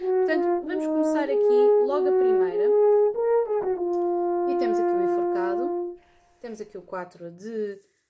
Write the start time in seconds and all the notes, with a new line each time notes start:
0.00 F#4
0.30 F4
0.63 D#4
1.26 G#4
1.88 F#4
2.50 G#4
3.14 A#4
3.46 G#4
3.62 F#4
3.76 F4